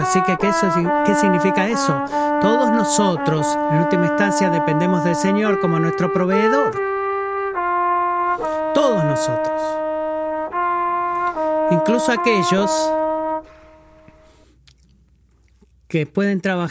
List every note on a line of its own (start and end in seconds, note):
0.00 0.39 F#4
0.41 0.83 E4
0.84 1.68 D4
1.71 2.10 C#4
2.10 3.15 D4
3.16 3.37 C#4
3.38 5.43 D4
5.43 6.27 G4
6.31 6.72 A4
6.73 7.54 G4
7.54 8.38 F4
8.41 10.51 D#4
10.51 11.34 F4
11.34 12.15 D#4
12.15 12.57 F4
12.59 13.43 D#4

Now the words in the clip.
Así que ¿qué, eso, ¿qué significa eso? Todos nosotros, en última instancia, dependemos del Señor como nuestro proveedor. Todos nosotros. Incluso aquellos que pueden,